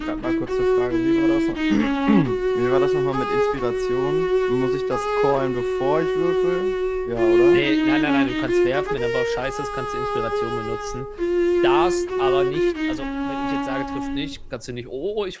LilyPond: \new Staff \with { instrumentName = "viola" } { \time 4/4 \tempo 4 = 134 dis'8 e'8 fis'4 e'4. dis'8 | cis'4 fis'2 gis'4 | fis'2. gis'4 | fis'1 |
f'4 dis'4 cis'8 dis'8 f'8 fis'16 gis'16 | ais'4 gis'2.~ | gis'4 f'2 fis'4 | f'8 dis'8 cis'2. | }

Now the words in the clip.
gerade mal kurz eine Frage. Wie war das? Wie war das nochmal mit Inspiration? Muss ich das callen, bevor ich würfel? Ja, oder? Nee, nein, nein, nein. Du kannst werfen. Wenn der Wurf scheiße ist, kannst du Inspiration benutzen darfst aber nicht, also wenn ich jetzt sage, trifft nicht, kannst du nicht, oh, oh ich